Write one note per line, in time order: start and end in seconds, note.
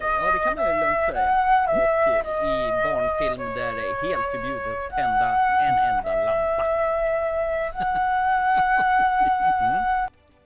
0.00 0.56 D#5
0.56 1.12 E5
1.13 1.66 F#5
1.66 2.23 E5
2.23 3.35 D#5
3.37 4.89 C#5
4.89 6.01 F#5
6.03 7.71 E5
7.71 10.08 F#5